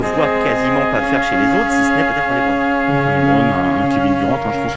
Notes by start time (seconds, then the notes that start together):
0.00 G#3 C4 G#4 D#5
0.95 C#4 F5
2.87 C#3
3.80 C#4
4.30 A#4